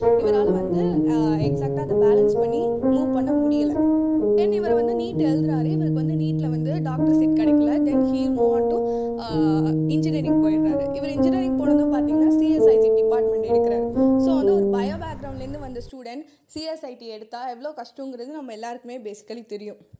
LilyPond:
\new Staff \with { instrumentName = "tuba" } { \time 4/4 \tempo 4 = 129 ais8 gis8 fis8 f8 dis4 cis4 | gis4 ais4 c'4 d'4 | dis'4 gis4 ais4 dis4~ | dis2. dis'4 |
d'4 c'4 ais2 | dis2 dis'4 cis'4 | c'4 d'4 dis'4 a4~ | a4 ais4 c'4 g4 | }